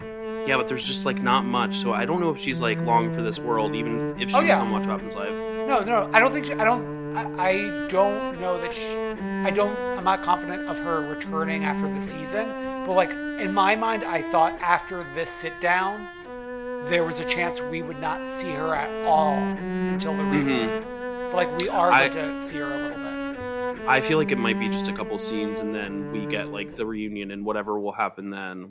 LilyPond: \new Staff \with { instrumentName = "cello" } { \time 4/4 \tempo 4 = 72 a4 g2 e4 | d4 g4 a4 d4~ | d4 d'8 c'8 ais8 a8 g8 b8 | d'4. g4 c'4 d'8~ |
d'8 e'4 f'2 b8~ | b4. c'4 a8 g8 fis8 | g8 a8 b4 cis'4 d'8 cis'8 | b8 a8 g4 a4 d4 | }